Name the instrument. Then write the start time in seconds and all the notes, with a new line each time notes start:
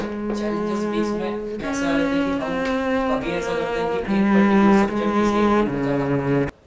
cello
0.00 G#3
1.63 C#4
2.41 C4
3.22 A#3
4.07 G3
4.88 G#3
5.66 C#3